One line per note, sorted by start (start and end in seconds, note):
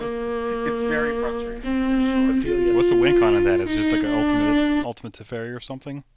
0.00 1.62 A#3
1.64 2.45 C4
2.45 3.66 F4
3.66 4.04 D#4
4.04 4.84 D4